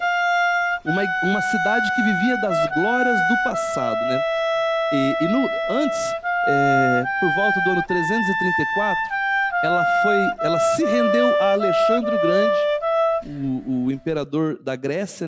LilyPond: \new Staff \with { instrumentName = "clarinet" } { \time 4/4 \tempo 4 = 145 f''2 fis''2~ | fis''2 e''8 fis''4.~ | fis''8 e''2.~ e''8~ | e''2. f''4~ |
f''4 g''2 a''4~ | a''2 g''4 f''4~ | f''4 e''4 d''2 | e''4 d''2 e''4 | }